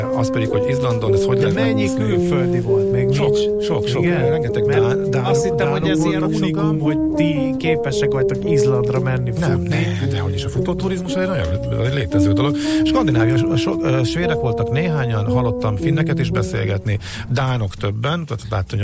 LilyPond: \new Staff \with { instrumentName = "tuba" } { \time 4/4 \tempo 4 = 114 c'4 b4 g4 c'4 | f4 g4 gis4. f8 | ais8 gis8 g4 ais4 dis4~ | dis4 dis'8 d'8 c'8 ais8 gis8 g8 |
gis4 fis4 f4 cis4 | fis4 cis'2 d'4 | dis'4 e'2 ais4~ | ais4 b4 e4 fis4 | }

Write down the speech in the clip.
Az pedig, hogy Izlandon, ez hogy De lehet mennyi megúszni? külföldi volt? Még Sok, nincs? sok, sok, Igen? rengeteg Mert dán- dán- Azt hittem, hogy ez ilyen unikum, sokan. hogy ti képesek vagytok Izlandra menni Nem, futni. ne, de hogy is a futóturizmus egy nagyon létező dolog. Skandinávia, so, ö, svédek voltak néhányan, hallottam finneket is beszélgetni, dánok többen, tehát láttam, a